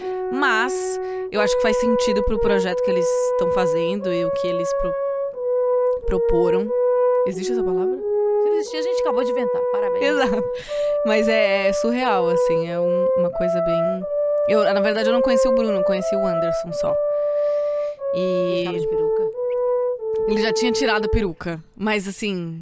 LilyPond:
\new Staff \with { instrumentName = "horn" } { \time 4/4 \tempo 4 = 90 fis'2 b'4. ais'8 | b'2 cis''2 | b'4 ais'4 b'4 fis'4 | gis'4 b'2. |
d''2 b'4 c''4 | e''4 d''4. c''4 d''8 | e''4 d''2 cis''4 | a'4 b'4 a'2 | }